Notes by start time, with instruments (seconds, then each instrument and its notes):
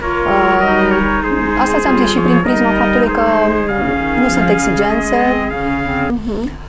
0.00 cello A#3, clarinet F4, trumpet A#4 C#5
0.28 cello G#3
0.60 cello G3, clarinet D#4, trumpet D#5
0.90 trumpet C#5
1.23 cello G#3, trumpet G#4 C5
1.83 cello G3, clarinet F4
2.15 cello F3, trumpet C#5
2.43 cello G3, clarinet D#4, trumpet A#4 D#5
3.05 cello G#3, trumpet G#4 C5
3.67 cello C#3, clarinet C#4, trumpet F5
3.98 cello D#3
4.29 cello F3
4.58 cello C#3
4.89 cello G#3, trumpet D#5
5.21 clarinet C4
5.50 cello C#3, clarinet C#4, trumpet F5
5.83 clarinet C4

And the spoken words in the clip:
Uh, asta ți-am zis și prin prisma faptului că um, nu sunt exigențe. Mm-hmm.